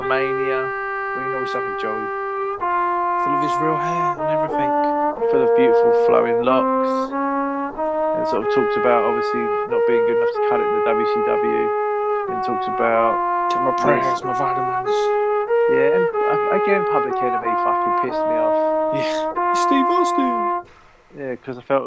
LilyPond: \new Staff \with { instrumentName = "trombone" } { \time 4/4 \tempo 4 = 93 g'1 | f'2~ f'8 dis'8 d'4 | ais2 c'4 cis'4 | dis'4 gis'2 ais'4 |
gis'2. fis'4 | f'2 fis'4 gis'4 | ais'4 gis'4. fis'8 f'4 | dis'2 f'2 | }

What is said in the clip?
Mania. We know something, Joey, Full of his real hair and everything. full of beautiful flowing locks, and sort of talks about obviously not being good enough to cut it in the WCW, and talks about Take my prayers, my vitamins. Yeah, and again, Public Enemy fucking pissed me off. Yeah. Steve Austin. Yeah, because I felt